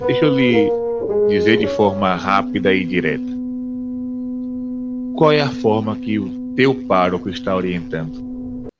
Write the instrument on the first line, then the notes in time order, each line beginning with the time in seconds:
tuba
0.00 B3
0.52 A#3
1.08 G#3
1.62 C#4
2.14 B3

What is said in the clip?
deixa eu lhe dizer de forma rápida e direta. Qual é a forma que o teu pároco está orientando?